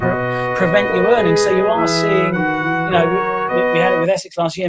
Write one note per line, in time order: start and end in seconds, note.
0.00 0.57 B2
0.00 1.16 F#4
0.00 2.91 B4
0.00 1.75 D#5
0.57 0.86 B3
0.88 1.18 A#3
1.16 1.47 G#3
1.16 2.32 G#4
1.48 1.75 F#3
1.75 2.33 E3
1.75 2.32 E5
2.32 2.62 D#3
2.32 4.06 F#4
2.32 2.90 F#5
2.62 2.91 E3
2.90 3.49 F#3
2.90 3.49 A#4
2.90 3.48 C#5
3.48 4.06 B3
3.48 4.06 B4
3.48 4.06 D#5